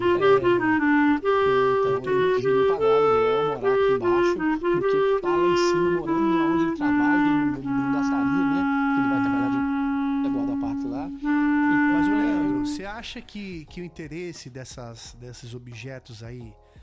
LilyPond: \new Staff \with { instrumentName = "clarinet" } { \time 4/4 \tempo 4 = 150 f'8 g'8 f'8 dis'8 d'4 g'4~ | g'4 fis'4 g'4 a'4~ | a'4 g'4 f'4 dis'8 f'8 | g'4 f'2 e'4~ |
e'4 d'2 cis'4~ | cis'1~ | cis'1 | d'1 | }